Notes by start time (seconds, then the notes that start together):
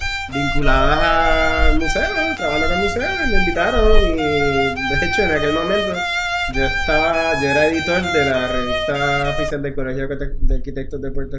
0.00 G5
0.32 F5
0.62 D#5
1.19 F5
1.80 G5
2.37 F5
2.99 G5
3.55 D#5
4.17 F5
4.75 G5
5.35 D#5
5.93 F5
6.53 G5
7.13 G#5
7.73 G5
8.03 F5
8.33 D#5
8.94 F5
9.24 D#5